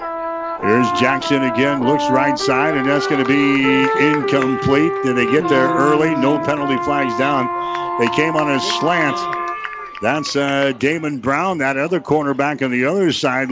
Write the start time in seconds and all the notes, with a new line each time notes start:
0.00 E4
0.61 F4
1.21 E4
1.82 D4
2.39 G4
3.63 A4
4.20 G4
5.41 F4
6.00 E4
6.59 F4